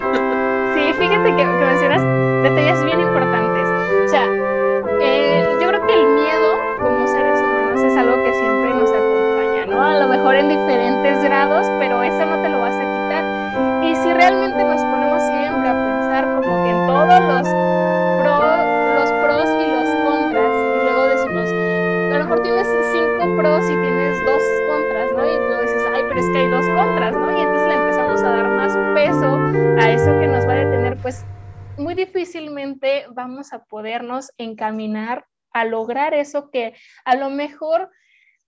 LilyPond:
<<
  \new Staff \with { instrumentName = "trumpet" } { \time 4/4 \tempo 4 = 62 c''4. d''8 e''4 d''4~ | d''4 e''4 c''4 d''4 | e''4 fis''4 g''2~ | g''1~ |
g''4 a''8 g''8 a''4 f''4 | g''4 f''4 dis''4 d''4 | c''2 d''4 c''4 | d''4 ais'4 a'8 g'4. | }
  \new Staff \with { instrumentName = "horn" } { \time 4/4 g'4 a'8 b'8 c''2 | b'8 c''8 b'4 a'4 g'4~ | g'4 a'4 b'2~ | b'2 c''4 d''4 |
c''4. ais'8 c''4 ais'4~ | ais'4 c''4 a'4 ais'4 | a'4 c''4. ais'8 a'4~ | a'4. g'8 fis'4 d'4 | }
  \new Staff \with { instrumentName = "trombone" } { \time 4/4 e'4 f'4 g'4 a'4 | g'4 e'2 d'4 | c'2 d'2~ | d'2 e'4 d'4 |
e'4 f'4 dis'4 d'4 | dis'8 d'8 c'4 f'2~ | f'2.~ f'8 e'8 | d'2 c'8 ais4. | }
  \new Staff \with { instrumentName = "tuba" } { \time 4/4 c'4 f4 c4 f4 | g4 gis4 a4 b4 | c'4 a4 g2~ | g2 c'4 b4 |
c'4 f2 ais4 | dis'4 a4 f4 ais4 | f4 a4 ais4 f4 | fis4 g4 d4 g,4 | }
>>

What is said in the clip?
Sí, fíjate que, que mencionas detalles bien importantes. O sea, eh, yo creo que el miedo como seres humanos es algo que siempre nos acompaña, ¿no? A lo mejor en diferentes grados, pero eso no te lo vas a quitar. Y si realmente nos ponemos siempre a pensar como que en todos los los pros y los contras, y luego decimos, a lo mejor tienes cinco pros y tienes dos contras, ¿no? Y luego dices, ay, pero es que hay dos contras, ¿no? Y entonces le empezamos a dar más peso a eso que nos va a detener, pues muy difícilmente vamos a podernos encaminar a lograr eso que a lo mejor